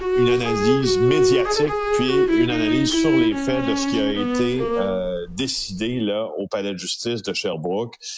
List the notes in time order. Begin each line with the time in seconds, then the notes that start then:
0.00 F#4
0.44 G#4
0.83 F#4
1.45 G#4
1.55 A4
1.68 G#4
2.08 F#4
2.28 E4
2.48 D#4
2.92 E4
3.31 C#4
4.15 B3
4.58 A#3